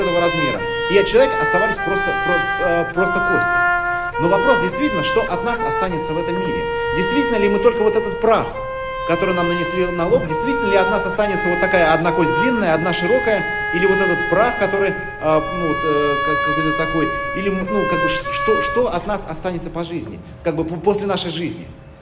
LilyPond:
\new Staff \with { instrumentName = "oboe" } { \time 4/4 \tempo 4 = 102 c''4 ais'4 a'4 g'4~ | g'4 f'2 ais'4 | c''4 ais'8 a'8 ais'2~ | ais'2~ ais'8 c''4.~ |
c''4. ais'4. gis'4~ | gis'8 ais'4 gis'2~ gis'8~ | gis'2 cis''2~ | cis''2 c''4 cis''4 | }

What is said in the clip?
этого размера. И от человека оставались просто, просто кости. Но вопрос действительно, что от нас останется в этом мире? Действительно ли мы только вот этот прах, который нам нанесли на лоб, действительно ли от нас останется вот такая одна кость длинная, одна широкая, или вот этот прах, который, ну, вот, э, какой-то такой, или, ну, как бы, что, что от нас останется по жизни, как бы после нашей жизни?